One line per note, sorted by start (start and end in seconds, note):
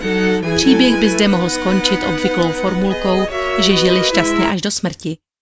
0.00 0.41 F#3
0.00 0.42 D#4
0.00 0.44 A4
0.00 0.41 F#5
0.41 0.62 E3
0.41 1.26 E4
0.41 0.64 G#4
0.41 1.24 G#5
0.64 0.83 F#3
0.64 0.83 A4
0.83 1.04 G#3
0.83 3.26 B4
1.05 1.25 A3
1.25 3.29 B3
1.25 2.88 D#4
1.25 2.89 F#5
2.88 3.29 G#4
2.88 3.30 D#5
3.26 3.70 A#3
3.26 4.11 F#4
3.26 3.67 C#5
3.26 3.70 E5
3.70 3.92 B3
3.70 4.32 B4
3.70 4.11 D#5
3.93 4.12 A#3
4.11 4.51 G#3
4.11 4.51 E4
4.11 4.51 E5
4.35 4.51 A#4